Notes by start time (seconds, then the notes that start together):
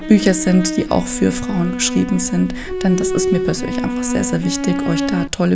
0.00 D#4
0.87 B3
2.66 F#4
3.56 B3
4.41 C#4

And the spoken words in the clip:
Bücher sind, die auch für Frauen geschrieben sind. Denn das ist mir persönlich einfach sehr, sehr wichtig, euch da tolle